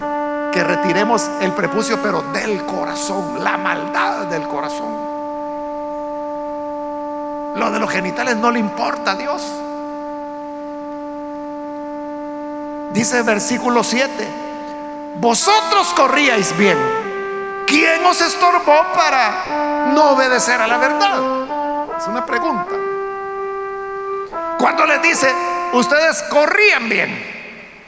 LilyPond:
\new Staff \with { instrumentName = "trombone" } { \time 4/4 \tempo 4 = 74 d'2 cis'4 d'4~ | d'1~ | d'1~ | d'1~ |
d'2. e'8 f'8 | g'8 a'8 g'2 fis'4 | d'4 e'8 d'8 c'8 d'8 e'8 f'8 | g'2 e'4 f'4 | }